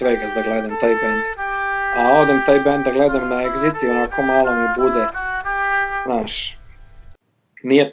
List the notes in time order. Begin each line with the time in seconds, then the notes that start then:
0.00 G4
0.69 A4
1.36 G4
3.07 F4
3.43 E4
3.73 A4
4.10 G4
4.43 F4
4.77 E4
5.13 F#4
5.44 G4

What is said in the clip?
Vegas da gledam taj band. A odem taj band da gledam na Exit i onako malo mi bude, znaš, nije